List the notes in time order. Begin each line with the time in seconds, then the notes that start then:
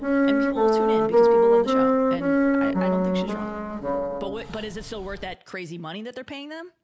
0.00 C#4
0.55 A3
1.11 A#3
1.65 C4
2.18 C#4
2.74 F#3
3.26 G#3
3.80 C#3